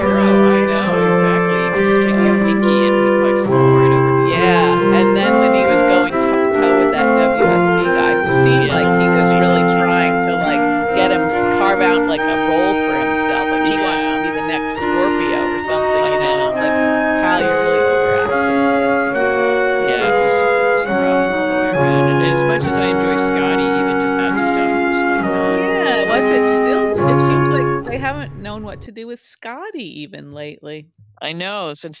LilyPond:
<<
  \new Staff \with { instrumentName = "trumpet" } { \time 4/4 \tempo 4 = 69 d''1 | c''2 f''4 e''4 | f''4 g''4 f''2~ | f''2 g''2~ |
g''8 gis''8 ais''2 gis''4 | fis''4 f''4 fis''4 f''4 | fis''4 gis''4 fis''2 | f''4 dis''2 cis''4 | }
  \new Staff \with { instrumentName = "horn" } { \time 4/4 b'4 c''2 b'4 | g'4 a'8 ais'8 c''4 g'4 | c''8 ais'16 a'16 ais'8 g'8 a'2 | ais'1~ |
ais'2 dis''2 | c''4 cis''2 b'4 | cis''4. b'8 ais'2 | f'4 ais'4 gis'2 | }
  \new Staff \with { instrumentName = "clarinet" } { \time 4/4 g'4 a'4 g'8 f'16 e'16 f'4 | e'4 f'4 c'8 d'8 e'8 d'8 | c'8 f'4 e'8 c'2 | d'8 dis'8 f'8 d'8 dis'2~ |
dis'4 f'4 fis'4 dis'4 | gis'2 fis'4 gis'4 | cis'8 dis'8 f'4 cis'2~ | cis'2 c'4 f'4 | }
  \new Staff \with { instrumentName = "double bass" } { \time 4/4 g4 f4 g2 | c4 f8 g8 a8 ais8 c'8 ais8 | a8 f8 c'8 c8 f2 | ais8 c'8 d'8 ais8 dis'2~ |
dis'4 d'4 dis'4 c'4 | gis4 cis'4 ais4 gis4 | fis4 cis4 fis2 | gis4 fis4 gis4 cis4 | }
>>